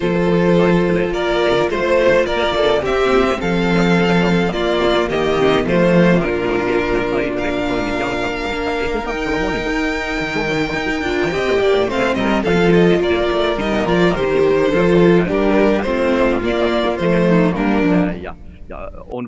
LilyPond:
<<
  \new Staff \with { instrumentName = "violin" } { \time 4/4 \tempo 4 = 106 c''2 d''4 c''4 | d''4 e''4 f''2 | d''4 dis''4 c''4 ais'4~ | ais'4 f''2. |
g''1~ | g''4 f''8 dis''8 f''8 dis''8 d''4 | dis''8 d''8 c''2 ais'4 | c''4 d''4 c''4 ais'4 | }
  \new Staff \with { instrumentName = "violin" } { \time 4/4 a'2 ais'4 c''4 | ais'8 a'8 g'4 a'2 | f'4 g'4 f'2~ | f'4 ais'2.~ |
ais'1 | dis''8 d''8 c''8 ais'8 a'4 ais'4~ | ais'2 a'4 g'4 | f'2~ f'8 dis'8 d'4 | }
  \new Staff \with { instrumentName = "viola" } { \time 4/4 f'1~ | f'4 c'2. | ais2 a4 d'4~ | d'1 |
dis'2.~ dis'8 f'8 | g'4 c'4 f'2 | dis'8 f'8 g'4 f'4 d'4 | c'4 ais4 a4 ais8 d'8 | }
  \new Staff \with { instrumentName = "cello" } { \time 4/4 f2 ais4 a4 | ais4 c'4 f2 | ais4 dis4 f4 ais,4~ | ais,2. ais4 |
dis'2 dis4 dis'8 d'8 | c'8 ais8 a8 g8 f4 ais8 a8 | g8 f8 dis4 f4 g4 | a4 ais4 f4 g8 f8 | }
>>